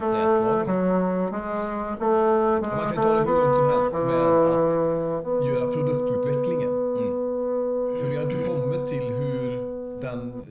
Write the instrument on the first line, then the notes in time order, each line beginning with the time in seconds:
bassoon
0.00 A3
0.66 F#3
1.31 G#3
2.00 A3
2.61 G#3
2.95 A3
3.25 B3
3.91 E3
5.21 B3